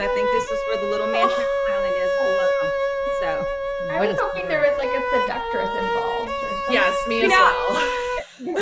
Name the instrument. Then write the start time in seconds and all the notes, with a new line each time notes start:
violin
0.00 B4
0.46 C#5
4.82 B4
5.30 A#4
6.26 C#5
7.24 B4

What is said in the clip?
I think this is where the little man oh. island is below. So I was hoping there was like a seductress involved or something. Yes, me you as know, well.